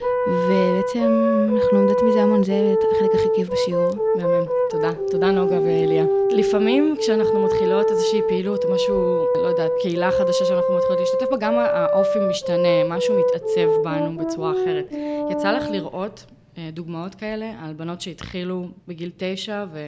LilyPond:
\new Staff \with { instrumentName = "horn" } { \time 4/4 \tempo 4 = 121 b'2 cis''4 b'4~ | b'4 a'2 b'8 c''8 | a'8 c''8 b'8 a'8 g'2~ | g'2 a'2~ |
a'4 b'2. | c''2. d''4~ | d''4 c''4 b'4 a'4 | d'8 e'8 fis'4 d'2 | }